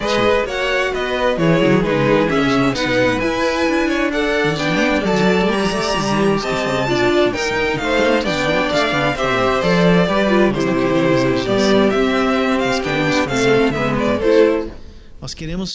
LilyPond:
<<
  \new Staff \with { instrumentName = "violin" } { \time 4/4 \tempo 4 = 131 dis''4 fis''4 dis''4 cis''4 | b'4 e''4 fis''4 gis''4~ | gis''4 fis''4 g''4 a''4 | ais''2 a''2 |
g''4 f''4 g''4 f''4 | e''4 d''2 c''4~ | c''4 d''4 e''4. f''8 | g''4 f''4 e''8 d''8 c''4 | }
  \new Staff \with { instrumentName = "violin" } { \time 4/4 b'4 cis''4 b'4 gis'4~ | gis'2 b'2~ | b'8 cis''8 d''2.~ | d''2 dis''4 d''4 |
ais'4 c''4 d''2 | c''2 b'4 g'4~ | g'1~ | g'4 a'4 b'4 a'4 | }
  \new Staff \with { instrumentName = "viola" } { \time 4/4 gis'4 fis'2 e'4 | dis'4 cis'4 dis'4 e'4~ | e'4 a'4 d'4 a'4 | g'2. f'4 |
dis'2 d'2 | g'4 a'4 g'8 f'8 e'4~ | e'4 b4 c'2 | d'4 c'4 b4 e'4 | }
  \new Staff \with { instrumentName = "cello" } { \time 4/4 gis4 ais4 b4 e8 fis8 | gis4 cis'4 b4 e'4 | d'2 b4 fis4 | g8 a8 g4 c'4 d'4 |
dis'4 a4 b4 a8 b8 | c'4 f4 g4 c4~ | c4 g4 c'2 | b4 a4 gis4 a4 | }
>>